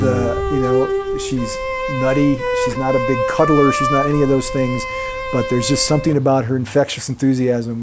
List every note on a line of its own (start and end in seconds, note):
0.00 1.36 G4
1.37 2.37 C5
2.37 2.71 B4
2.74 3.39 C5
3.39 4.08 D5
4.12 6.13 C5